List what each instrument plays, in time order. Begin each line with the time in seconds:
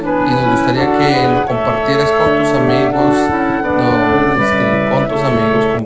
0.00 bassoon B3, clarinet D4, oboe B4, flute G#5
0.40 bassoon C#4, clarinet E4
0.73 bassoon D4, clarinet F#4, oboe A4, flute F#5
1.11 clarinet G#4, oboe B4
1.46 bassoon A3, clarinet A4, oboe C#5, flute E5
2.56 clarinet G4
2.91 bassoon D4, clarinet F#4, oboe A4, flute F#5
3.28 bassoon C#4, clarinet E4
3.61 bassoon B3, clarinet D4, oboe D5
4.00 bassoon A3
4.36 bassoon G3, clarinet B4, flute E5
5.08 bassoon A3, clarinet A4, oboe C#5